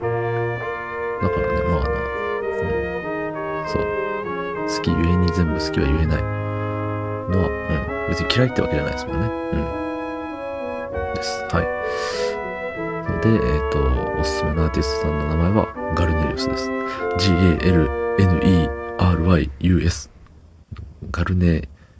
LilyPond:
<<
  \new Staff \with { instrumentName = "trumpet" } { \time 4/4 \tempo 4 = 99 d''2 c''4 d''4 | dis''4. cis''8 c''4 cis''8 c''8 | ais'2 gis'2 | dis''4 e''4 fis''4 gis''4~ |
gis''2 fis''4 d''4 | e''4. d''8 cis''4 d''4 | cis''2 d''4 e''4 | f''4 d''2. | }
  \new Staff \with { instrumentName = "horn" } { \time 4/4 f'4 ais'4 c''4 ais'4~ | ais'4 gis'8 g'8 gis'2~ | gis'4 g'4 dis'2 | gis'2 b'2~ |
b'4 cis''2 b'4~ | b'4 a'8 gis'8 a'4 g'4 | a'2 g'2 | f'1 | }
  \new Staff \with { instrumentName = "trombone" } { \time 4/4 ais4 f'2. | ais4 dis'2 cis'8 dis'8 | f'4 dis'8 cis'8 c'2~ | c'4 cis'4 dis'4 e'4~ |
e'2 fis'2 | b4 e'2 d'4 | e'2 d'4 c'4~ | c'4 ais2. | }
  \new Staff \with { instrumentName = "tuba" } { \time 4/4 ais,4 ais4 a4 ais8 gis8 | g8 f8 dis4 gis8 g8 f8 dis8 | cis4 dis4 gis,2 | gis4 cis'4 b4 e'4 |
dis'4 cis'8 b8 ais4 b8 a8 | gis8 fis8 e4 a4 ais4 | a2 b4 c'4 | a4 ais2. | }
>>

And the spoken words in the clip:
だからね、まああの、うん、そう。好きゆえに全部好きは言えないのは、うん、別に嫌いってわけじゃないですもんね。うん。です。はい。そうで、えっ、ー、と、おすすめのアーティストさんの名前はガルネリウスです。G-A-L-N-E-R-Y-U-S。ガルネ